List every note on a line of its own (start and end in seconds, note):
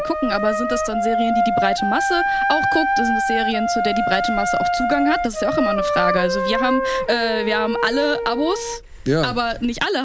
0.00 0.88 D#5
0.89 1.76 F5
1.76 3.52 G5
3.52 5.28 F5
5.33 5.75 D#5
5.75 6.17 D5
6.17 7.05 C5
7.05 8.82 A#4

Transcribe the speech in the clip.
gucken, aber sind das dann Serien, die die breite Masse auch guckt? Sind es Serien, zu der die breite Masse auch Zugang hat? Das ist ja auch immer eine Frage. Also wir haben, äh, wir haben alle Abos, Ja, aber nicht alle